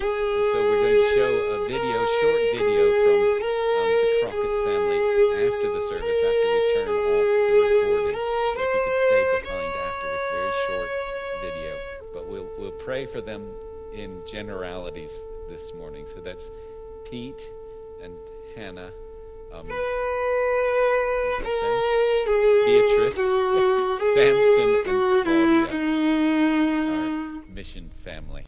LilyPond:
\new Staff \with { instrumentName = "violin" } { \time 4/4 \tempo 4 = 70 gis'2 ais'4 gis'4 | ais'4 gis'2 ais'4 | gis'4. ais'8 c''4 cis''4~ | cis''2 a'2~ |
a'1~ | a'2. b'4~ | b'4 ais'4 gis'4 fis'4 | gis'4 fis'8 e'8 dis'2 | }